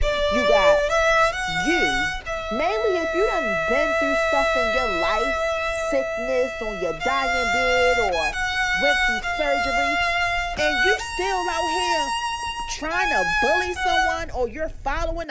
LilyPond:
\new Staff \with { instrumentName = "violin" } { \time 4/4 \tempo 4 = 135 d''2 e''4 fis''4~ | fis''4 e''2.~ | e''1~ | e''2.~ e''8. f''16~ |
f''2~ f''16 gis''8 fis''4~ fis''16~ | fis''8. f''2. fis''16~ | fis''8. ais''2.~ ais''16~ | ais''4 gis''2 fis''4 | }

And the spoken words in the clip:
You got you. Mainly if you done been through stuff in your life, sickness on your dying bed or went through surgeries, and you still out here trying to bully someone or you're following